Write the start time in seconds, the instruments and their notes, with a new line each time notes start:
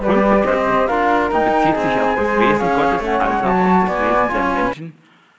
0.00 cello G3, trombone G4, flute B4 D5
0.44 cello C4, flute C5 D#5
0.87 cello D4, trombone F4, flute A#4 F5
1.31 cello D#4, trombone D#4, flute G5
1.72 cello C4, flute G#4 G#5
2.15 cello G#3, trombone G#4, flute C5
2.58 cello C#4, flute C#5 F5
2.99 cello A3, trombone C#4, flute F#5
3.22 cello G#3
3.43 cello F#3, trombone F#4, flute A5
3.87 cello B3, flute D5 G#5
4.28 cello C#4, trombone F4, flute C#5
4.54 flute B4